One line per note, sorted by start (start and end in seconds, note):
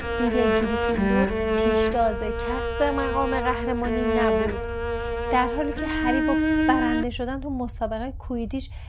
0.00 0.31 A#3
0.31 0.63 A3
0.63 0.95 A#3
0.97 1.28 G3
1.28 1.92 A3
1.92 3.84 A#3
3.85 4.49 A3
4.49 5.76 A#3
5.76 7.03 D#4